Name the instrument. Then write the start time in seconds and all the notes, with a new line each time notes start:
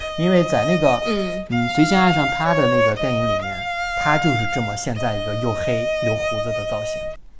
violin
0.00 D#5
1.51 F5
2.45 C#5
2.96 D#5
3.42 F5
4.95 D#5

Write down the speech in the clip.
因为在那个嗯嗯，随先爱上他的那个电影里面，他就是这么现在一个又黑留胡子的造型，